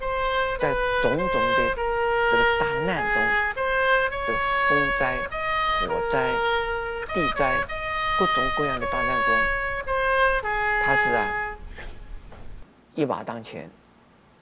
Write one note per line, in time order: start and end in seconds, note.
0.00 0.59 C5
0.59 1.17 B4
1.17 1.76 C5
1.76 2.94 A#4
2.95 3.54 G#4
3.56 4.10 C5
4.10 5.28 C#5
5.30 5.88 D#5
5.88 7.06 A#4
7.08 7.35 D#5
7.35 7.64 C#5
7.68 8.80 D#5
8.80 9.83 C#5
9.86 10.43 C5
10.43 11.60 G#4